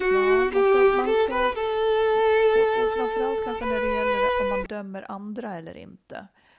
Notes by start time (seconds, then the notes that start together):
0.00 F#4
0.53 G4
1.05 A4
1.30 B4
1.55 A4
3.60 B4